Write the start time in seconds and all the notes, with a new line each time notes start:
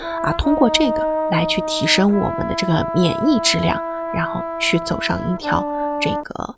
0.00 E4
0.41 D#4
2.08 E4
5.41 D4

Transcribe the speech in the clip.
啊，通过这个。来去提升我们的这个免疫质量，然后去走上一条这个